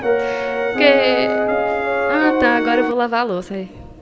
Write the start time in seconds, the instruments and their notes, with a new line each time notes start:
0.00 tuba A#3, trombone A#4, horn C#5, trumpet F#5
0.73 tuba C4, trombone G#4, horn D#5
1.47 tuba C#4, trumpet F5
1.83 horn C#5
2.19 tuba D#4, trombone F#4, horn C5, trumpet F#5
2.54 horn A#4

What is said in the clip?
Porque, ah, tá, agora eu vou lavar a louça.